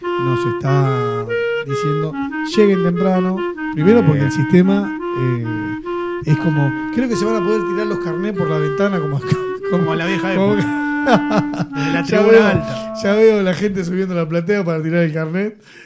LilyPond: \new Staff \with { instrumentName = "clarinet" } { \time 4/4 \tempo 4 = 144 f'4. fis'8 gis'4 ais'4 | gis'4 cis'8 dis'8 f'8 g'8 gis'8 fis'8 | f'8 dis'8 cis'4 dis'4 cis'8 dis'8 | f'4 dis'4 f'4 dis'4~ |
dis'4 f'2. | g'2 fis'4 g'4 | e'4 d'2. | cis'4 a2. | }